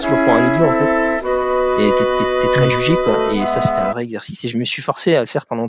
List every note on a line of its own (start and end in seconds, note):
0.00 0.59 C#4
0.00 1.20 E4
0.00 0.61 G#4
0.00 1.22 E5
0.59 1.19 C4
0.59 1.22 A4
1.20 3.03 B3
1.20 3.32 F#4
1.20 3.93 B4
1.20 3.35 D#5
3.05 3.35 A3
3.32 3.93 G#3
3.32 3.92 B3
3.38 3.93 E5